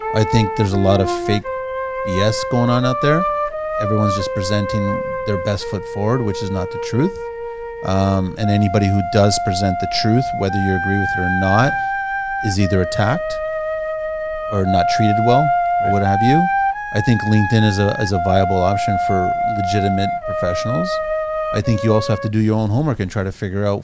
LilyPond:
\new Staff \with { instrumentName = "flute" } { \time 4/4 \tempo 4 = 86 a'4 f'4 c''2 | d''4 dis''8 d''8 c''2 | ais'1 | f''2. g''4~ |
g''2 dis''2~ | dis''4 f''2 g''4 | gis''2 f''2~ | f''4 dis''2 cis''4 | }